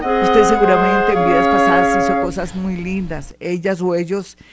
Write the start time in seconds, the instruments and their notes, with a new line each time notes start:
0.00 bassoon C4, clarinet G#4, oboe D#5, flute F#5
0.58 bassoon G#3, oboe C5
1.13 bassoon C#4, oboe C#5, flute F5